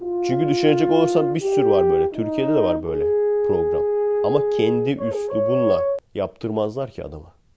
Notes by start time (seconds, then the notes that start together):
0.00 F4
1.40 G4
2.12 D#4
2.84 G#4
4.97 C#5
5.11 G#4
5.28 C#5